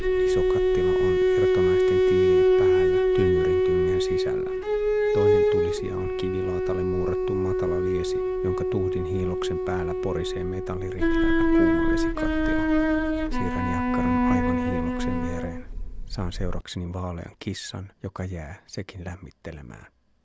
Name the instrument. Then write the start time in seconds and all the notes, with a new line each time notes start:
viola
0.00 F#4
4.62 G#4
5.76 F#4
11.00 E4
12.15 D#4
13.30 B3